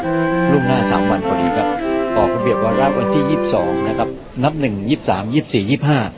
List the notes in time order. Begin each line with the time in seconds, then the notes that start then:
0.00 E3 E4 C5 G5
0.31 F3
0.60 G3 D4 B4
1.16 A3 C4 A4
1.22 F5
1.48 B3 D4
1.76 C4 E4 G4 E5
2.08 F4 C5
2.36 G3 G4 D5
2.69 D4
2.96 G4 B4
3.27 F4
3.55 C3 E4 G4 C5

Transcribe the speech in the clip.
ล่วงหน้าสามวันพอดีครับ ออกระเบียบวาระวันที่22นะครับ นับหนึ่งยี่สามยี่สี่ยี่ห้า